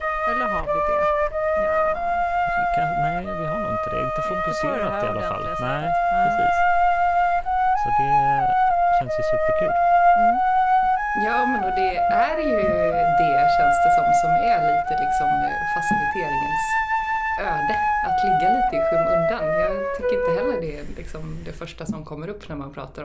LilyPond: \new Staff \with { instrumentName = "flute" } { \time 4/4 \tempo 4 = 93 dis''4 d''4 dis''4 f''4~ | f''4 dis''2.~ | dis''4 f''2~ f''8 fis''8 | gis''4 fis''8 f''8 dis''4 f''4 |
fis''4 gis''4 fis''8 f''8 dis''4 | f''2. fis''4 | gis''4 a''2 gis''4 | fis''4 e''4 dis''8 cis''8 b'4 | }